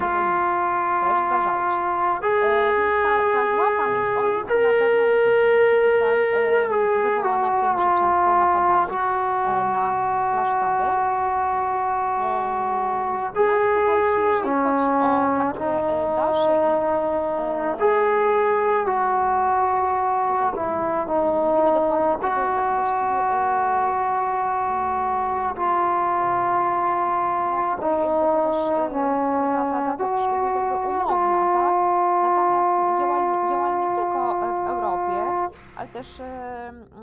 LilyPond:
\new Staff \with { instrumentName = "trombone" } { \time 4/4 \tempo 4 = 54 f'2 gis'2 | ais'2 gis'8 fis'8 f'4 | fis'1 | gis'4 cis'4 dis'2 |
gis'4 fis'4. e'8 dis'4 | fis'2. f'4~ | f'4 dis'4 cis'4 fis'4 | f'1 | }